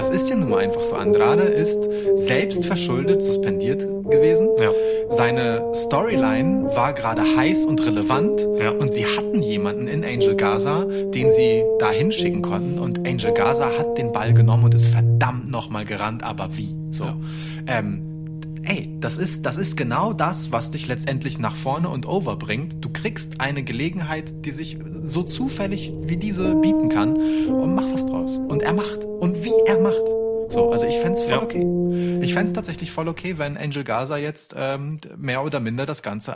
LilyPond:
\new Staff \with { instrumentName = "tuba" } { \time 4/4 \tempo 4 = 59 c'8 ais8 gis4 g8 f8 g4 | a4 ais4 c'8 cis'8 dis'4 | gis2 g4 a4 | f4 ais4 ais,4 dis4~ |
dis1~ | dis1~ | dis2 dis'4 c'4 | gis4 a4 ais4 f4 | }